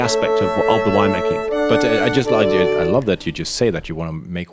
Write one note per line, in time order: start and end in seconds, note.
0.00 1.48 A3
0.00 2.22 A4
0.00 1.48 C#5
0.00 1.50 E5
1.48 2.22 D4
1.48 2.22 D5
1.48 2.25 F#5
2.22 2.96 D3
2.22 3.01 F#4
2.22 2.97 A4
2.22 2.99 D5